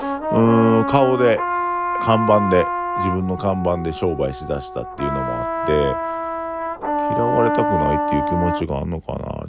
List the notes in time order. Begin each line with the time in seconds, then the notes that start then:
0.00 C#4
0.21 D#4
0.45 C#4
1.37 F4
3.18 F#4
4.98 E4
6.85 D4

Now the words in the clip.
うん、顔で、看板で、自分の看板で商売しだしたっていうのもあって、嫌われたくないっていう気持ちがあんのかな。